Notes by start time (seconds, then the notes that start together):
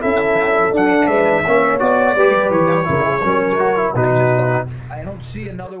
0.00 C#4 E4 A4 E5
0.71 D4 F#5
1.06 G#3 B4 E5
1.46 A#3 C#4 C#5
1.79 B3 F#4 D5
2.15 G3 G4 B4
2.50 E3 C#5
2.84 C#3 E4 A#4
3.05 G#4
3.23 F#3 C#4 A#4
3.58 F#4
3.76 E4
3.94 B2 D#4 F#4 B4